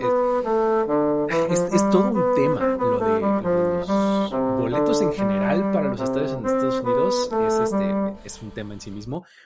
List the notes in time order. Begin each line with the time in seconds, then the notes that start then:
0.00 B3
0.43 A3
0.86 D3
1.29 E3
1.47 F3
1.70 G3
2.13 B3
2.59 C4
2.77 B3
2.98 A3
3.20 G3
3.42 F3
3.86 G3
4.30 C3
4.70 D3
5.17 G3
5.96 C3
6.42 C4
6.83 B3
7.30 A3
7.70 G3